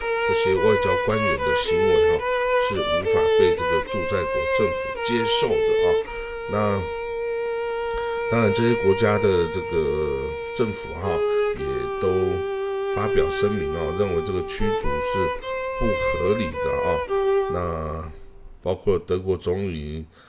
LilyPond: \new Staff \with { instrumentName = "violin" } { \time 4/4 \tempo 4 = 109 ais'4 b'4 cis''8 b'8 a'4 | b'4 d''8 a'4 b'8 c''4~ | c''4 ais'4 a'4 ais'4~ | ais'1~ |
ais'1 | gis'4 g'2.~ | g'2~ g'8 a'8 b'4 | c''2 b'4 g'4 | }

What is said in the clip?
这些外交官员的行为哈是无法被这个驻在国政府接受的啊，那。当然，这些国家的这个政府哈也都发表声明哦，认为这个驱逐是不合理的啊。那包括德国总理